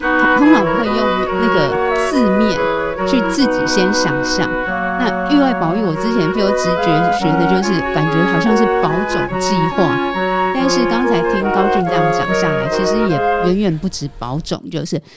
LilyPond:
<<
  \new Staff \with { instrumentName = "flute" } { \time 4/4 \tempo 4 = 142 b'4. cis''8 dis''4 cis''4 | fis''8 e''8 dis''4 cis''2 | b'2. cis''4~ | cis''2. dis''4 |
f''4 fis''4 gis''2 | fis''4 gis''4 ais''4 gis''4 | ais''4 gis''2 fis''4 | f''4 dis''2 f''4 | }
  \new Staff \with { instrumentName = "oboe" } { \time 4/4 fis'4 gis'8 ais'8 b'4 ais'4 | cis''4 b'2 ais'4 | fis'1~ | fis'2 ais'4 b'4~ |
b'4 ais'4 cis''2~ | cis''4 b'4 cis''2~ | cis''2~ cis''8 c''8 ais'8 c''8 | cis''2 c''8 ais'8 c''4 | }
  \new Staff \with { instrumentName = "clarinet" } { \time 4/4 dis'4 e'4 fis'2~ | fis'2 gis'4 fis'8 e'8 | dis'2. ais4~ | ais2 fis'2 |
gis'4 cis'4 f'8 fis'8 gis'4 | fis'4. f'8 fis'4 f'4 | fis'4 f'2 fis'4 | gis'4 ais'4 fis'4 gis'4 | }
  \new Staff \with { instrumentName = "bassoon" } { \time 4/4 b4 e4 b,4 fis4 | ais4 b4 e4 fis4 | b,2. fis4~ | fis2. b4 |
gis4 fis4 cis4 cis'4 | ais4 gis4 fis4 cis'4 | fis4 f4 ais4 dis4 | f4 fis4 dis4 gis4 | }
>>